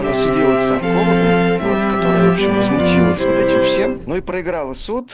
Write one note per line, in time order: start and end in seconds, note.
0.00 0.80 C3
0.00 2.38 C4
0.00 0.79 G4
0.00 0.81 E5
0.80 1.59 F3
0.80 1.61 A4
0.80 1.58 F5
1.58 1.99 G3
1.58 2.77 G4
1.58 2.37 E5
1.99 2.38 F3
2.38 2.75 G3
2.38 3.17 B3
2.38 3.18 D5
2.75 3.15 F2
2.75 3.17 F4
3.17 3.97 C3
3.17 3.99 G3
3.17 3.96 E4
3.17 3.97 C5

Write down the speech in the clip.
она судилась с онкологом, вот, которая, в общем, возмутилась вот этим всем, ну и проиграла суд,